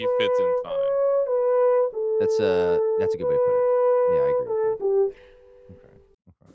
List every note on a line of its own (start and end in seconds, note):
0.00 0.64 B4
0.66 1.26 C#5
1.26 1.90 B4
1.92 3.20 A4
3.20 4.46 B4
4.46 4.78 A4
4.80 5.12 G4